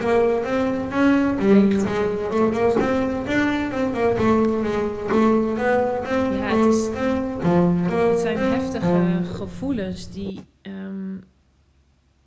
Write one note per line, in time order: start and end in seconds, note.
0.00 0.44 A#3
0.44 0.90 C4
0.91 1.37 C#4
1.38 1.85 G3
1.85 2.30 G#3
2.30 2.53 A3
2.53 2.76 A#3
2.79 3.26 C4
3.26 3.71 D4
3.71 3.93 C4
3.93 4.17 A#3
4.17 4.63 A3
4.63 5.10 G#3
5.11 5.58 A3
5.58 6.04 B3
6.05 6.49 C4
6.49 6.94 A3
6.94 7.41 C4
7.43 7.89 F3
7.89 8.35 A#3
8.35 8.81 C4
8.81 9.27 F3